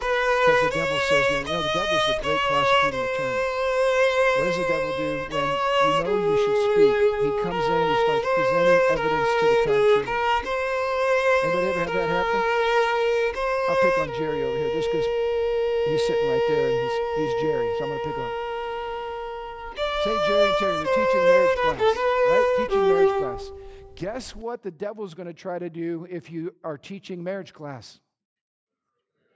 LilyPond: \new Staff \with { instrumentName = "violin" } { \time 4/4 \tempo 4 = 82 b'4 cis''4 dis''4 cis''4 | c''2.~ c''16 cis''8.~ | cis''16 gis'2 ais'4 c''8.~ | c''16 ais'4 gis'8 ais'8 c''4.~ c''16~ |
c''16 ais'2 c''4 ais'8.~ | ais'1~ | ais'2. d''4~ | d''8 c''4 b'16 a'16 b'4 g'4 | }